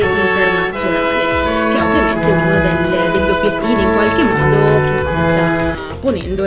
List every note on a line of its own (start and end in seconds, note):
0.01 0.71 F#3
0.01 0.73 F#4
0.01 0.73 A4
0.01 0.72 C#5
0.71 1.43 G#3
0.71 4.33 E4
0.71 1.79 B4
0.71 1.44 E5
1.44 2.17 A3
1.44 2.17 C#5
1.79 2.14 A4
2.14 2.88 E3
2.14 2.87 G#4
2.14 3.61 B4
2.88 3.60 G#3
2.88 3.61 B4
3.61 4.32 A3
3.61 5.05 A4
3.61 4.34 C#5
4.32 5.05 D3
4.32 5.05 F#4
4.32 5.75 B4
5.05 5.75 E3
5.05 5.75 E4
5.05 5.75 G#4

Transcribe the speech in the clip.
internazionale, che è ovviamente uno del, degli obiettivi in qualche modo che si sta ponendo